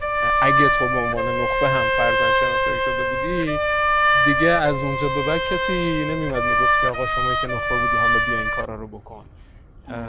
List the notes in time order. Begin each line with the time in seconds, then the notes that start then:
0.00 D5
1.16 C5
3.46 D5
4.64 C5
6.33 D5
6.92 D#5
7.48 D5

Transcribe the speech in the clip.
اگه تو به عنوان نخبه هم فرزن شناسایی شده بودی دیگه از اونجا به بعد کسی نمیمد می‌گفت که آقا شما که نخبه بودی حالا بیا این کارا رو بکن.